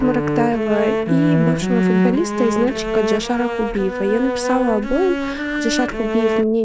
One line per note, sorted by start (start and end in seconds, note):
0.00 0.51 D3
0.53 1.06 A3
1.06 1.60 E3
1.61 2.14 F#3
2.14 2.68 G#3
2.69 3.21 A3
3.21 3.75 A#3
3.76 4.83 B3
4.83 5.36 C#4
5.36 5.90 D4
5.92 6.44 A3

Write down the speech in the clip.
Марактаева и бывшего футболиста и знальщика Джашара Хубиева. Я написала обоим. Джашар Хубиев мне